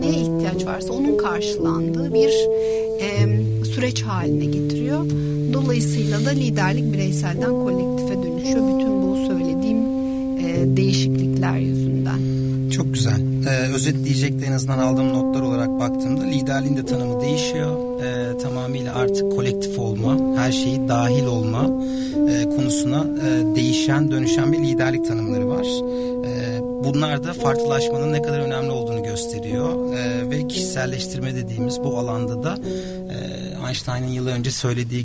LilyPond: \new Staff \with { instrumentName = "tuba" } { \time 4/4 \tempo 4 = 57 e8 fis8 gis8 e8 a4 a,4 | d2. b4 | c'2 c2~ | c2 c'2 |
b2 g4 c'4 | b8 c'8 d'4 dis'4 e'4 | b2 ais2 | b4 fis4 b4 fis4 | }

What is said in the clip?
neye ihtiyaç varsa onun karşılandığı bir e, süreç haline getiriyor. Dolayısıyla da liderlik bireyselden kolektife dönüşüyor. Bütün bu söylediğim e, değişiklikler yüzünden. Çok güzel. Ee, özetleyecek de en azından aldığım notlar olarak baktığımda liderliğin de tanımı değişiyor. Ee, tamamıyla artık kolektif olma, her şeyi dahil olma e, konusuna e, değişen, dönüşen bir liderlik tanımları var. E, bunlar da farklılaşmanın ne kadar önemli olduğunu gösteriyor. E, ve kişiselleştirme dediğimiz bu alanda da e, Einstein'ın yıl önce söylediği